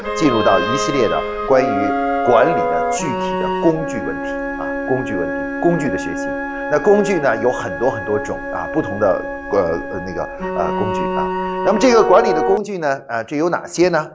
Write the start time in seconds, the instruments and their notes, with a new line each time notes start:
0.00 bassoon G#3, clarinet G#4, oboe C5, flute D#5
1.50 bassoon C#4, oboe C#5, flute F5
2.24 bassoon B3
2.98 bassoon F#3, clarinet F#4, flute A#5
3.71 bassoon C#4, clarinet F4, flute G#5
10.38 bassoon F#3, clarinet F#4, flute A#5
11.86 bassoon A#3, flute F#5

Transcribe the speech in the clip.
进入到一系列的关于管理的具体的工具问题啊，工具问题，工具的学习。那工具呢有很多很多种啊，不同的呃呃那个呃工具啊。那么这个管理的工具呢，啊，这有哪些呢？